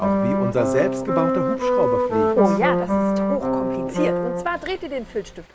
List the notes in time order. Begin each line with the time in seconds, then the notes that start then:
0.00 G3
0.54 C3
1.06 C4
1.58 B3
2.09 A3
2.35 G3
2.59 F3
2.86 G3
3.38 C3
3.93 F3